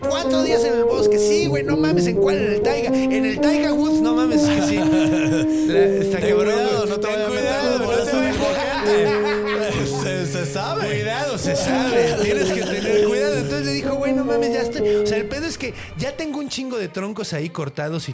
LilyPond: \new Staff \with { instrumentName = "tuba" } { \time 4/4 \tempo 4 = 126 cis'8 c'8 ais4 gis4 cis8 dis8 | f8 g8 gis8 ais8 c'4 d'4 | dis'4 d'4 dis'2 | g4 gis2~ gis8 cis'8 |
b8 ais8 c'8 cis'4 gis4.~ | gis8 cis2.~ cis8 | cis'8 c'8 ais8 gis8 fis4 gis4 | cis4 cis'8 c'8 ais4 gis4 | }